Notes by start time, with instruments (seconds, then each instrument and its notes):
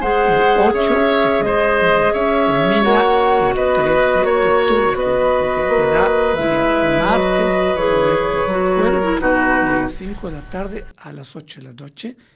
0.00 bassoon G#3, clarinet G#4, oboe C5, flute F#5
0.72 bassoon C#4, oboe C#5, flute E5
1.41 bassoon G#3, oboe C5, flute D#5
2.12 bassoon C#4, oboe C#5, flute E5
2.81 bassoon A#3, clarinet F#4, flute F#5
3.54 bassoon B3, oboe B4, flute D#5
4.23 bassoon A#3, flute C#5, oboe C#5
4.93 bassoon B3, oboe B4, flute D#5
5.68 bassoon A#3
6.35 bassoon G#3, clarinet E4, flute E5
7.04 bassoon F#3, clarinet F#4, flute D#5
7.75 bassoon E3, clarinet G#4, flute C#5
8.46 bassoon F#3, clarinet F#4
8.85 oboe A#4
9.02 clarinet E4
9.19 bassoon B2, clarinet D#4, oboe F#4, flute B4